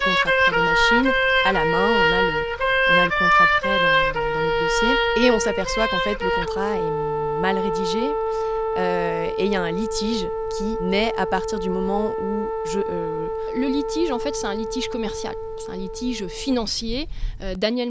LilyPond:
\new Staff \with { instrumentName = "oboe" } { \time 4/4 \tempo 4 = 116 cis''8 c''8 ais'4 c''4 ais'4~ | ais'4 c''4 d''4 c''4 | ais'2. c''4 | ais'8 a'2.~ a'8~ |
a'1~ | a'1~ | a'1~ | a'1 | }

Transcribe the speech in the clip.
contrat de prêt des machines à la main. On a le, on a le contrat de prêt dans, notre dossier. Et on s'aperçoit qu'en fait, le contrat est mal rédigé. Euh, et il y a un litige qui naît à partir du moment où je... Euh, le litige, en fait, c'est un litige commercial. C'est un litige financier. Euh, Daniel